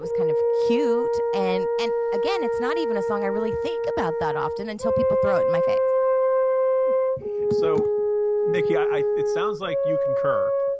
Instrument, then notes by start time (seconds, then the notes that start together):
horn
0.00 A#4
4.79 C5
7.21 G#4
9.62 C#5